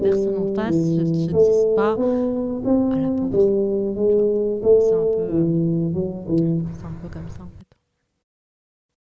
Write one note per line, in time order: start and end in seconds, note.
0.00 0.66 G3
0.66 1.32 E3
1.32 1.96 A3
1.96 2.62 B3
2.64 3.30 C4
3.31 3.95 G3
3.95 4.61 G#3
4.62 5.28 A3
5.28 5.93 E3
5.93 6.26 F#3
6.28 6.61 E3